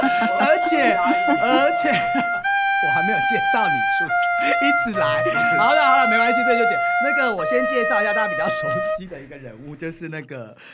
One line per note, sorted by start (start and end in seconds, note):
0.00 2.43 F5
2.43 4.07 G5
4.08 4.90 F5
4.93 5.33 D#5
5.33 7.37 F5
7.37 9.01 D#5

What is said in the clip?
而且而且我还没有介绍你出场，一直来。好了好了，没关系，这就解。那个我先介绍一下大家比较熟悉的一个人物，就是那个